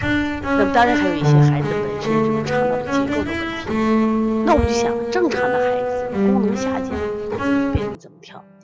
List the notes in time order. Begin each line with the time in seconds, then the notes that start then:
0.01 D4
0.43 C#4
0.84 D4
1.21 D3
1.63 G#3
2.04 A3
2.46 B3
2.86 C#4
3.07 D4
3.26 E4
3.68 A3
4.49 A#3
5.34 B3
6.13 G3
6.53 C4
6.91 G#3
7.38 C#4
7.76 G#3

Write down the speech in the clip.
那么当然还有一些孩子本身就是肠道的结构的问题。那我们就想，正常的孩子功能下降，他怎么便秘怎么调？